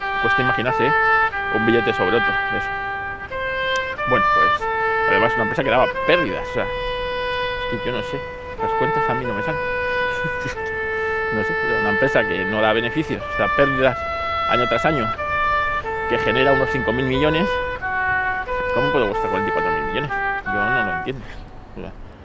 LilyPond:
\new Staff \with { instrumentName = "oboe" } { \time 4/4 \tempo 4 = 91 g'4 a'4 g'2~ | g'4 c''4 d''4 a'4~ | a'8 b'8 c''8 b'2~ b'8~ | b'4 a'4 b'2 |
a'1 | d''4 e''2 d''4 | a'2 b'4 fis'4 | b'4 a'4. g'8 fis'4 | }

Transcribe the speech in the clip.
cuesta imaginarse, ¿eh? un billete sobre otro de eso. Bueno, pues además una empresa que daba pérdidas, es yo no sé, las cuentas a mí no me salen. no sé, una empresa que no da beneficios, sea, pérdidas año tras año, que genera unos 5.000 millones, ¿cómo puedo costar 44.000 millones? Yo no lo entiendo. O sea,